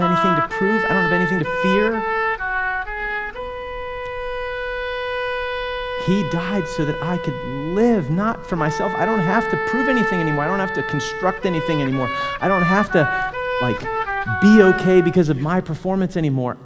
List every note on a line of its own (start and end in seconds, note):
0.00 0.47 E4
0.50 1.43 A4
1.43 1.91 B4
1.92 2.38 A4
2.38 2.85 F#4
2.85 3.33 G#4
3.34 8.56 B4
8.56 11.41 A4
11.41 11.89 B4
11.91 12.38 C#5
12.40 12.88 D5
12.88 13.32 F#4
13.32 13.80 B4
13.83 14.05 A4
14.05 14.25 G4
14.25 15.21 F#4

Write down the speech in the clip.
anything to prove. I don't have anything to fear. He died so that I could live, not for myself. I don't have to prove anything anymore. I don't have to construct anything anymore. I don't have to, like, be okay because of my performance anymore.